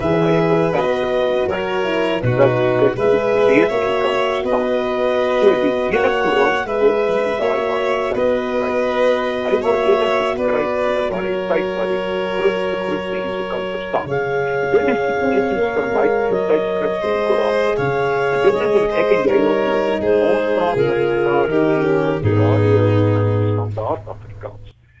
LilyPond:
<<
  \new Staff \with { instrumentName = "clarinet" } { \time 4/4 \tempo 4 = 81 e''4 dis''4 cis''4 b'4 | e''2 dis''2 | fis''4 e''2 dis''4~ | dis''4 e''4 d''4 cis''4~ |
cis''2. f''4~ | f''2 dis''2 | f''4 dis''4 cis''4 c''4 | ais'2 gis'2 | }
  \new Staff \with { instrumentName = "violin" } { \time 4/4 b'2 ais'4 fis'4 | b'4 cis''4 b'2 | cis''4 b'4 cis''4 b'4~ | b'4 cis''4 b'4 ais'4~ |
ais'2. cis''4~ | cis''2. c''4 | cis''4. c''8 ais'4 gis'4~ | gis'4 g'4 dis'2 | }
  \new Staff \with { instrumentName = "horn" } { \time 4/4 gis'4 fis'4. e'8 dis'4 | gis'4 fis'2.~ | fis'4 gis'4 fis'2~ | fis'1~ |
fis'2. gis'4~ | gis'4 ais'2 gis'4~ | gis'2 dis'2 | f'4 dis'8 cis'8 b2 | }
  \new Staff \with { instrumentName = "tuba" } { \time 4/4 e4 b4 fis4 b,4 | gis4 ais4 b2 | ais4 gis4 ais4 b4~ | b4 ais4 b4 fis4~ |
fis2. cis4 | cis'8 c'8 ais8 gis8 fis4 gis4 | cis4 gis4 g4 gis4 | cis4 dis4 gis,2 | }
>>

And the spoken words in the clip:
'n baie beperkte gehoor wat dit lees en kan verstaan. So die hele koerant word nie in daai variëteit geskryf nie. Hy word eerder geskryf in 'n variëteit wat die grootste groep mense kan verstaan. En dit is die eeses vir my vir tydskrifte en koerante. En dit is wat ek en jy ook nou doen. Ons praat met mekaar hier op die radio in standaard Afrikaans